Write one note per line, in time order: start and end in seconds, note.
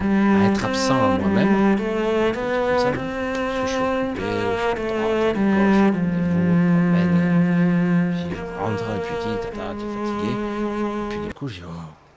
0.00 0.59 G3
0.61 1.19 C4
1.19 1.78 G3
1.78 2.34 A3
2.34 2.93 B3
2.95 4.14 C4
4.18 4.77 A#3
4.77 5.35 A3
5.35 5.92 G3
5.92 8.30 F3
8.34 9.52 A#3
9.52 11.30 G#3